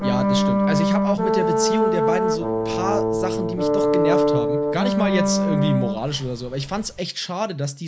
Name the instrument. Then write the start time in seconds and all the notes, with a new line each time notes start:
bassoon
0.00 G3
1.16 A3
2.39 A2
3.56 D3
4.76 G3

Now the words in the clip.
Ja, das stimmt. Also ich habe auch mit der Beziehung der beiden so paar Sachen, die mich doch genervt haben. Gar nicht mal jetzt irgendwie moralisch oder so, aber ich fand's echt schade, dass die